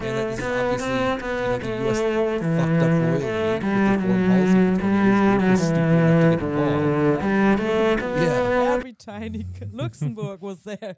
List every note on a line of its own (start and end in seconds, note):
0.00 0.38 A3
0.40 0.79 B3
0.79 1.19 C4
1.20 1.60 B3
1.61 2.40 A3
2.40 3.20 E3
3.21 3.61 A3
3.61 3.99 G3
3.99 4.79 F#3
4.81 5.40 G3
5.40 5.58 F#3
5.58 6.38 E3
6.40 7.20 D3
7.21 7.57 G3
7.57 7.97 A3
8.00 8.80 B3